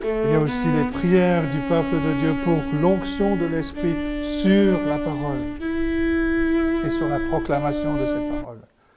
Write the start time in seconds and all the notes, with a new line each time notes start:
0.03 A3
0.46 B3
0.92 C#4
3.74 D4
5.60 E4
7.50 D4